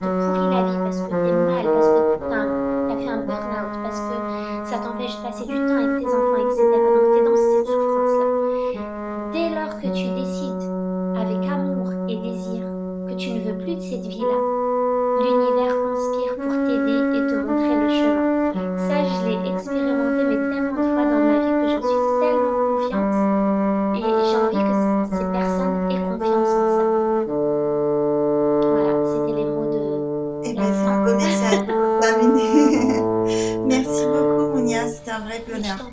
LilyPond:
\new Staff \with { instrumentName = "bassoon" } { \time 4/4 \tempo 4 = 55 fis4 f8 dis8 cis4 gis4~ | gis4 cis'8 b8 ais4 b4 | gis4 fis2.~ | fis4 b2 cis'4 |
d'4 fis4 cis'4 d'4 | b4 g4 a8 g8 fis4 | a4 d2. | g4 a4 a,4 d4 | }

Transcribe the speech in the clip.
te pourrit la vie, parce que tu es mal, parce que tu as, fait un burn-out, parce que ça t'empêche de passer du temps avec tes enfants, etc. Donc, tu es dans cette souffrance-là. Dès lors que tu décides, avec amour et désir, que tu ne veux plus de cette vie-là, l'univers conspire pour t'aider et te montrer le chemin. Ça, je l'ai expérimenté, mais tellement de fois dans ma vie que j'en suis tellement confiante. Et j'ai envie que ces personnes aient confiance en ça. Voilà, c'était les mots de. Eh ben, c'est un beau message pour terminer. Merci beaucoup, Mounia. C'était un vrai Mais je bonheur. t'en